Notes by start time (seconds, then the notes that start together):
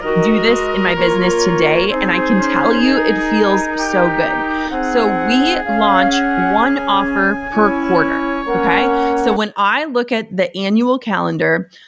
0.00 D#3 F#4 A#4 D#5
0.46 G#3
0.95 A#3 F4 C#5
1.88 C4 D#4 G#4 C5
2.35 C#4
2.81 D#4 A#4
3.77 G4
4.69 C4 G#4 F#5
5.64 C#4 F5
6.10 F#5
6.57 C#3 G#5
7.51 C#4 E4 C#5
8.45 A#3 C#4 F#5